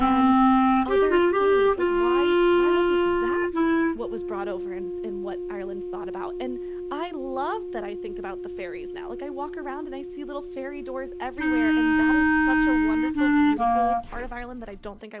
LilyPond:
\new Staff \with { instrumentName = "clarinet" } { \time 4/4 \tempo 4 = 137 c'2 g'8 f'8 g'4 | f'1 | e'4 f'2.~ | f'1~ |
f'1~ | f'1~ | f'2 dis'2~ | dis'2 d'4 ais4 | }